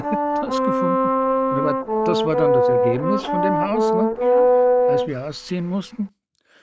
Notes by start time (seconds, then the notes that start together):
0.00 D4
0.47 C4
1.85 A3
2.29 B3
2.99 C4
3.26 D4
3.69 A3
4.15 B3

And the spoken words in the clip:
das gefunden. Und aber das war dann das Ergebnis von dem Haus, ne? Ja. als wir ausziehen mussten.